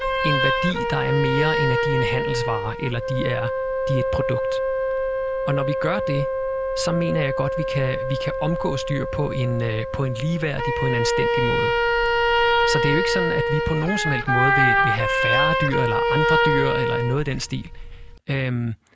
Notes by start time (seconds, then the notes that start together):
0.00 C5
0.74 A#4
2.91 C5
10.57 A#4
13.86 G#4
14.26 G4
14.97 C5
15.71 A#4